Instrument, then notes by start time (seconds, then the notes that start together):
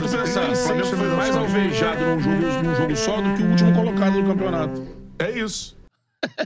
cello
0.00 B3
0.94 C4
1.46 G3
1.69 A3
1.94 B3
2.20 G3
2.41 C4
2.64 B3
2.91 A3
3.14 G3
3.39 F3
3.88 G3
4.36 C3